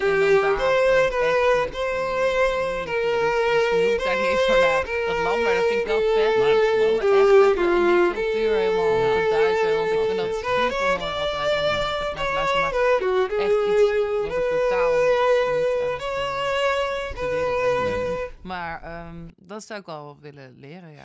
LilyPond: \new Staff \with { instrumentName = "violin" } { \time 4/4 \tempo 4 = 105 g'4 c''4 b'4 c''4~ | c''4 ais'2 c''4~ | c''8 ais'4.~ ais'16 a'4.~ a'16~ | a'16 g'4 f'4 a'4.~ a'16~ |
a'2~ a'16 b'8 cis''8 d''8.~ | d''4~ d''16 cis''4 b'8 fis'8 gis'8.~ | gis'4 b'2. | cis''2 b'2 | }